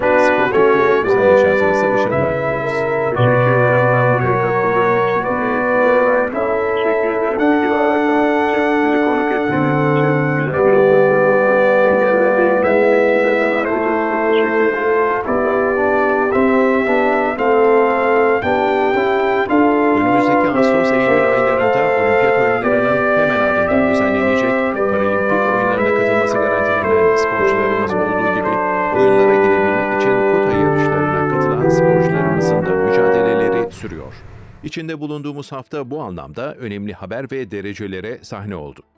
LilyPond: <<
  \new Staff \with { instrumentName = "trumpet" } { \time 4/4 \tempo 4 = 57 b'8 cis''8 d''4 e''4 d''4 | cis''4 d''4 e''4 fis''4~ | fis''2 d''2 | e''4 c''4. d''4 e''8~ |
e''8 f''4 g''4 f''4 e''8~ | e''8 f''4 d''4 e''4 d''8~ | d''8 e''8 d''8 c''4 d''8 c''8 b'8~ | b'4 a'4 g'4 fis'4 | }
  \new Staff \with { instrumentName = "horn" } { \time 4/4 fis'4 b'4. ais'8 b'4 | ais'4 b'4 a'2~ | a'2 g'4. f'8 | e'2 a'8 g'4.~ |
g'8 a'4 g'4 a'8 b'8 c''8~ | c''4. d''4. c''8 b'8~ | b'4. a'2 g'8~ | g'4. fis'4 e'16 d'16 cis'4 | }
  \new Staff \with { instrumentName = "trombone" } { \time 4/4 d'8 cis'8 b8 d'8 e'4 fis'4~ | fis'2 e'4 d'4~ | d'4 c'4 b2~ | b4 a4 f'8 e'8 d'8 c'8 |
d'8 c'4 d'8 e'8 f'4 g'8~ | g'8 a'4 g'2~ g'8 | f'8 e'2 d'4.~ | d'4.~ d'16 c'16 b8 cis'16 b16 ais4 | }
  \new Staff \with { instrumentName = "tuba" } { \time 4/4 b8 a8 g4 cis4 b,4 | fis4 b4 cis'4 d'4~ | d'4 d4 g2 | gis4 a4. b4 c'8 |
b8 a4 b8 cis'8 d'4 c'8 | ais8 a4 b4 c'4 g8~ | g8 gis4 a8 g8 fis4 g8~ | g4 d4 e4 fis4 | }
>>